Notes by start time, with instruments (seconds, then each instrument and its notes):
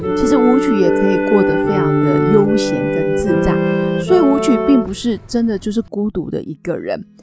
0.00 tuba F#3, clarinet D4 A4, horn A4
0.81 tuba G3, clarinet B4
1.22 horn G4
1.64 tuba D3, clarinet A4
2.03 horn F#4
2.43 tuba G3, horn G4, clarinet B4
3.22 tuba E3, clarinet G3 C5
4.05 tuba F#3, clarinet A3 A4, horn F#4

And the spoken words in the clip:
其实舞曲也可以过得非常的悠闲跟自在。所以舞曲并不是真的就是孤独的一个人，